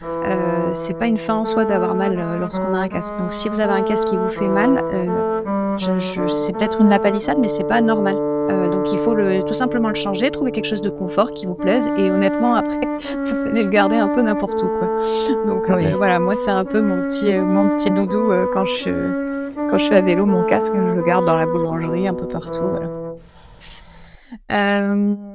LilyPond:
\new Staff \with { instrumentName = "bassoon" } { \time 4/4 \tempo 4 = 83 e2 a4 gis8 fis8 | gis4 a4 e4 a8 g8 | fis8 d8 a4 d2~ | d1 |
d'2 cis'4 d'4 | a2 b4 cis'4 | d'4 b4 cis'4 d'4 | a4 b4 b,4 e4 | }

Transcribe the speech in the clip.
Euh, c'est pas une fin en soi d'avoir mal euh, lorsqu'on a un casque. Donc, si vous avez un casque qui vous fait mal, euh, je, c'est peut-être une lapalissade, mais c'est pas normal. Euh, donc il faut le, tout simplement le changer, trouver quelque chose de confort qui vous plaise et honnêtement après vous allez le garder un peu n'importe où quoi. Donc euh, voilà, moi c'est un peu mon petit euh, mon petit doudou quand je quand je suis à vélo, mon casque je le garde dans la boulangerie un peu partout voilà. Euh,